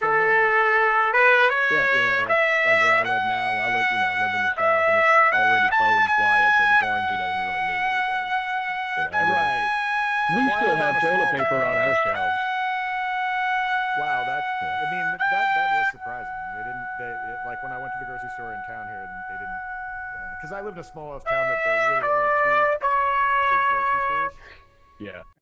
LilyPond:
\new Staff \with { instrumentName = "trumpet" } { \time 4/4 \tempo 4 = 79 a'4. b'8 cis''4 e''4 | fis''2 e''4 fis''8 a''8 | gis''4 fis''2. | gis''2. e''4 |
fis''1 | g''4 fis''2.~ | fis''1 | e''4 d''4 cis''2 | }